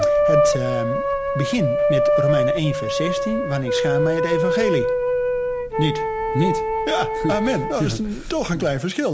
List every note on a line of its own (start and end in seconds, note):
0.00 0.51 D5
0.51 1.55 C#5
1.57 2.60 D5
2.61 3.64 C#5
3.64 5.71 B4
5.71 7.78 A4